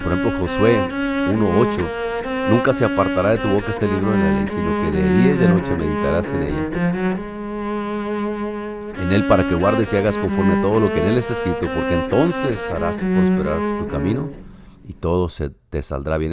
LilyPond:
\new Staff \with { instrumentName = "cello" } { \time 4/4 \tempo 4 = 134 cis'4 c'4 cis'4 gis4 | ais4 c'4 cis'4. c'8 | ais8 gis8 g4 gis4 fis4 | f8 cis8 gis4 cis8 dis8 f8 fis8 |
gis1 | cis'4. c'8 ais8 gis8 g4 | a4 ais4 c'4 cis'8 c'8 | ais8 gis8 fis4 gis4 cis4 | }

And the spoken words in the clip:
Por ejemplo, Josué 1.8. Nunca se apartará de tu boca este libro de la ley, sino que de día y de noche meditarás en ella. En él para que guardes y hagas conforme a todo lo que en él es escrito, porque entonces harás prosperar tu camino y todo se te saldrá bien.